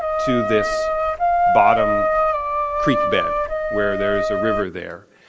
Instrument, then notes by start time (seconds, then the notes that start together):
flute
0.00 D#5
1.19 F5
1.76 D#5
2.32 D5
3.48 D#5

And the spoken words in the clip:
to this bottom creek bed where there's a river there.